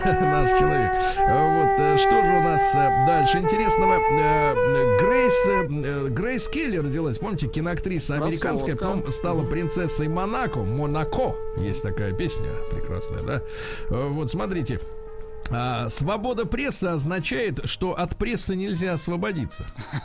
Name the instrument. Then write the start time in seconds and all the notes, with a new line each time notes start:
flute
0.00 F#4
1.15 G4
3.43 A4
4.53 B4
5.66 A4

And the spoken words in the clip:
наш человек. Э, Вот, что же у нас дальше интересного? Грейс, Грейс Келли родилась, помните, киноактриса американская, потом стала принцессой Монако, Монако, есть такая песня прекрасная, да? Э, Вот, смотрите. А, свобода прессы означает, что от прессы нельзя освободиться.